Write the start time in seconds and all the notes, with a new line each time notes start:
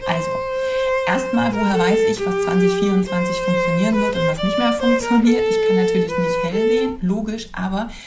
0.00 C5
1.52 A#4
1.73 A4
2.17 G4
3.06 C5
3.92 B4
4.13 C5
4.37 D5
4.79 C5
5.01 A#4
5.26 A4
6.08 B4
6.52 A4